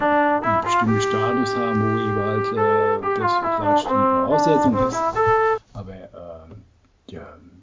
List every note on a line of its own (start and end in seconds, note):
0.00 0.42 D4
0.42 0.64 E4
0.65 0.86 F4
0.87 2.56 G4
2.56 2.99 A4
3.02 3.21 G4
3.21 3.43 F4
3.43 3.62 E4
3.62 3.83 D4
3.88 4.30 C4
4.30 4.72 D4
4.72 4.92 C4
4.92 5.13 E4
5.15 5.58 A4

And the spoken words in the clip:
einen bestimmten Status haben, wo eben halt äh, das vielleicht die Voraussetzung ist. Aber äh, ja,